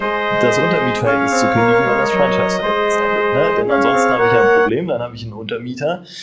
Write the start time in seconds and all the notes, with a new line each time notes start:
0.00 G#3 G#4 C5 D#5
1.04 C#4 C#5 F5
1.30 C4
1.55 A#3 A#4
1.85 G#3
2.08 F#3 D#5
2.62 G#3 G#4 C5
3.65 C#4 C#5 F5
3.91 C4
4.15 A#3 A#4 F#5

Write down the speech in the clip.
das Untermietverhältnis zu kündigen, wenn das Franchise-Verhältnis endet. Ne? Denn ansonsten habe ich ja ein Problem, dann habe ich einen Untermieter,